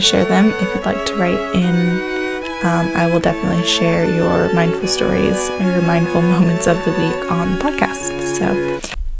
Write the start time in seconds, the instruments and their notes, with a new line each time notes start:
0.00 cello A3, viola A4, violin C#5 F#5
0.42 cello B3
0.81 cello C#4, viola G#4, violin E5
1.61 cello D#4, viola F#4, violin B4 F#5
2.41 cello E4, viola E4, violin G#5
3.22 cello A3, violin C#5 A5
4.00 cello D4, viola F#4, violin A4
4.46 cello C#4
4.80 cello B3, violin D5 G#5
5.60 cello C#4, viola F4, violin C#5
6.01 cello B3
6.40 cello A3, viola F#4, violin A5
6.82 cello B3
7.19 cello C#4
7.25 violin G#5
7.99 cello C#3, viola F4
8.42 violin B4